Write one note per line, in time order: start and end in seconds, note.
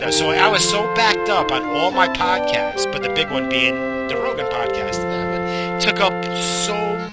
0.00 0.56 D#3
0.00 0.52 A#3
0.00 0.56 G4
0.00 0.55 G5
0.52 1.08 F3
0.52 1.88 F4
0.52 1.65 A4
0.52 1.63 C5
1.08 1.35 F4
1.37 1.63 D#4
1.63 1.90 D4
1.63 1.90 A#4
1.63 1.90 F5
1.90 2.19 C4
1.90 2.19 E4
1.90 2.18 C5
1.90 2.18 A5
2.18 2.73 B3
2.18 2.73 D4
2.18 2.74 D5
2.18 2.99 G5
2.73 3.28 G3
2.73 4.38 G4
2.73 3.01 C5
3.01 3.28 B4
3.01 3.27 F5
3.27 4.10 C4
3.27 7.09 C5
3.27 4.36 E5
4.10 4.37 A#3
4.37 4.63 A3
4.37 7.09 A4
4.37 7.09 F5
4.63 4.90 G3
4.90 7.09 F3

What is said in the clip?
does. So I was so backed up on all my podcasts, but the big one being the Rogan podcast, that took up so